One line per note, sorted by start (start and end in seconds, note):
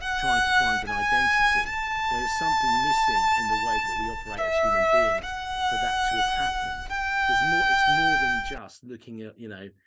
0.00 0.83 F#5
0.86 1.66 G#5
1.66 4.37 A5
4.37 5.20 E5
5.22 6.88 F#5
6.88 8.55 G5